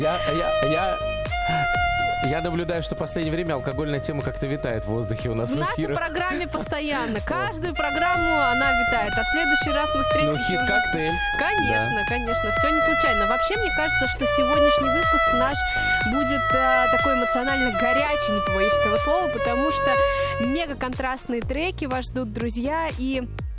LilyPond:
\new Staff \with { instrumentName = "violin" } { \time 4/4 \tempo 4 = 93 dis''2 f''2 | dis''1~ | dis''1 | f''2 fis''4 dis''4 |
fis''4 gis''2 e''4~ | e''4 fis''4 d''4 e''4 | fis''4 e''2 fis''8 e''8 | d''2 cis''2 | }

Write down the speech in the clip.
Я, я, я, я наблюдаю, что в последнее время алкогольная тема как-то витает в воздухе у нас В в нашей эфирах. программе постоянно. Каждую программу она витает. А в следующий раз мы встретимся Ну, хит уже. Конечно, конечно, все не случайно. Вообще, мне кажется, что сегодняшний выпуск наш будет э, такой эмоционально горячий, не побоюсь этого слова, потому что мега контрастные треки вас ждут, друзья, и